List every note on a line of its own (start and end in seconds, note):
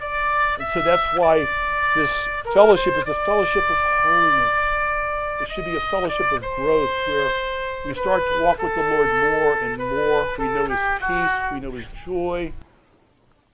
0.00 0.58 D5
0.58 1.20 E5
1.21 2.44 D5
2.44 2.74 A#4
2.74 3.05 C5
3.05 5.49 D5
5.49 6.08 D#5
6.08 6.39 D5
6.41 7.94 C5
7.96 8.57 B4
8.58 9.78 A4
9.78 10.38 B4
10.38 10.69 A4
10.69 10.99 G4
11.00 11.61 F#4